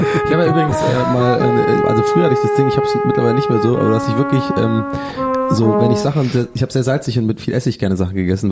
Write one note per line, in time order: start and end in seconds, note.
0.00 0.45 G#4
0.45 0.68 F#4
0.70 0.94 D#4
0.94 1.17 E4
1.18 1.39 F#4
1.39 3.72 G#4
3.72 5.13 C#4
5.14 5.61 C4
5.62 6.09 G#3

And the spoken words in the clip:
Ich habe ja übrigens äh, mal, äh, also früher hatte ich das Ding, ich habe es mittlerweile nicht mehr so, aber dass ich wirklich ähm, so, wenn ich Sachen, ich habe sehr salzig und mit viel Essig gerne Sachen gegessen,